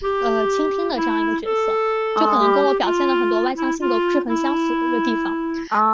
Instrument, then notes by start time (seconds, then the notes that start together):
clarinet
0.01 G4
0.94 E4
1.43 A4
2.38 G4
2.82 F4
3.54 E4
3.78 F4
4.25 E4